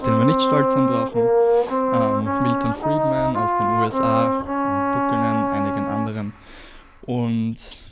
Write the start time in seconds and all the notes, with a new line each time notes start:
0.00 C4
1.11 A#3
1.68 C4
2.23 C#4
2.81 D#4
3.34 F4
3.90 C4
4.44 C#4